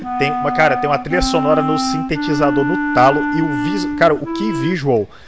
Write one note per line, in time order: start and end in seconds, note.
0.00 1.05 B3
1.06 2.11 C4
2.11 4.21 D4
4.22 4.75 E4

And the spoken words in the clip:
tem uma, cara, tem uma trilha sonora no sintetizador no talo e o visual, cara, o key visual